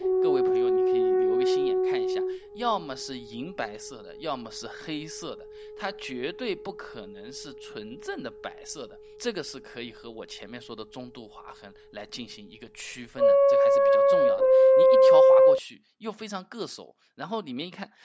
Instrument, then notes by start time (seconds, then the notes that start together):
horn
0.00 F#4
2.39 G#4
13.17 C#5
14.38 C5